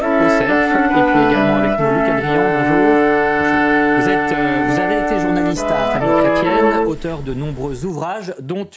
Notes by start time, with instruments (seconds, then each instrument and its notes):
0.00 bassoon C#4, clarinet E4, oboe A4, flute E5
0.44 clarinet D4, bassoon D4, flute F#5
0.69 bassoon C#4
0.89 bassoon B3, oboe B4
1.11 bassoon A3
1.33 bassoon G3, flute E5
1.76 bassoon A3, clarinet C#4, oboe A4
2.21 bassoon D3, clarinet D4, flute F#5
4.66 bassoon D4
5.55 bassoon G#3, oboe B4, flute E5
5.81 clarinet B3
5.99 bassoon E3, clarinet E4, oboe A4, flute D5
6.24 oboe G#4
6.43 bassoon A3, oboe A4, flute C#5